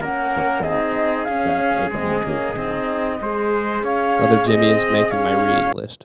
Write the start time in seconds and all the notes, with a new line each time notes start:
0.00 A#3 C#4 A#4 F#5
0.62 C4 D#4 G#4 D#5
1.24 C#4 F5
1.90 G#3 C4 D#5
2.22 A#3 C#4
2.56 C4 D#4
3.21 G#3 G#4 C5
3.82 C#4 C#5 F5
4.46 C4 D#5
5.10 C#4 C#5 F5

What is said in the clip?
of the thought that Abraham Booth had Brother Jimmy is making my reading list